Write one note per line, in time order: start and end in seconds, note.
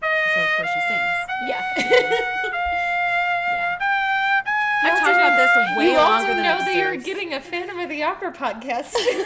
0.01 0.63 D#5
0.63 1.26 F5
1.27 2.52 F#5
2.52 3.78 F5
3.79 4.42 G5
4.45 5.05 G#5
5.05 5.66 F5
5.66 6.92 G5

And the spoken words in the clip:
So of course she sings. Yeah. Yeah. You I've all talked about didn't- this way you all longer didn't than know it that you're getting a Phantom of the Opera podcast.